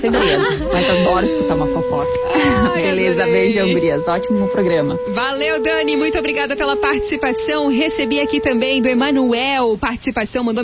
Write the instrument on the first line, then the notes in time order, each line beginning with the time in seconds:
horn
0.00 G4
0.62 C5
1.18 B4
2.96 A#4
3.57 B4
5.35 A4
6.52 G#4
7.11 A4